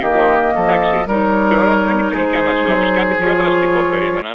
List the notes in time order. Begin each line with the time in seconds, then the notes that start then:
0.00 D#3 A#3 G4 D#5
0.55 F3 A4
1.06 G3 D#4 A#4 C#5
2.12 G#3 G#4 C5
2.66 F#3
3.18 F3 F4 C#5